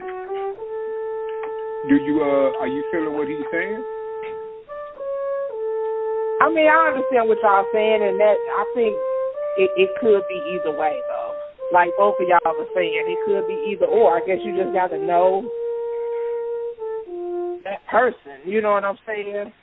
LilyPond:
\new Staff \with { instrumentName = "horn" } { \time 4/4 \tempo 4 = 109 fis'8 g'8 a'2.~ | a'1~ | a'8 d''8 cis''4 a'2 | c''4 ais'2. |
c''4 d''2.~ | d''4 c''4. ais'8 a'4~ | a'4 ais'4 f'4 g'8 a'8 | ais'2~ ais'8 a'8 f'4 | }